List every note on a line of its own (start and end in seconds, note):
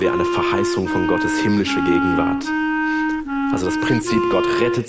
0.00 0.80 F4
0.82 1.62 D#4
1.63 2.42 C#4
2.42 3.22 D#4
3.23 3.62 C#4
3.62 4.02 D#4
4.03 4.81 F4